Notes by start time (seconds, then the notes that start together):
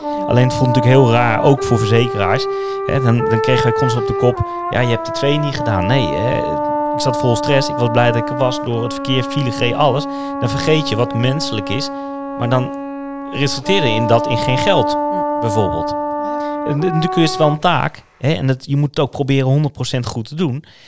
0.00 D4
1.56 G4
3.18 A4
3.97 G4
4.35 F4
4.75 E4
5.54 D4
8.71 C#4
13.62 D4
16.80 F#4